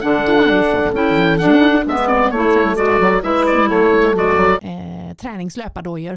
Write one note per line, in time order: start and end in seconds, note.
0.00 0.46 D3
0.00 0.93 D4
0.00 1.86 A4
0.00 0.92 F#5
0.46 0.92 D4
0.92 1.38 C#4
0.92 1.39 E4
0.92 1.38 G5
1.38 1.85 D4
1.38 1.84 F#5
1.85 2.31 G#3
1.85 2.33 B3
1.85 2.33 B4
1.85 2.07 E5
2.07 2.30 D5
2.30 2.77 A3
2.30 2.75 E4
2.30 3.23 A4
2.30 2.76 C#5
2.75 3.00 G#3
2.75 3.21 F#4
2.75 3.22 D5
3.00 3.23 F#3
3.21 3.69 G#3
3.21 4.13 E4
3.21 3.66 B4
3.21 3.45 E5
3.46 3.69 D5
3.66 4.14 A3
3.66 4.58 A4
3.66 4.15 C#5
4.13 4.36 G#3
4.13 4.59 F#4
4.13 4.59 D5
4.36 4.59 F#3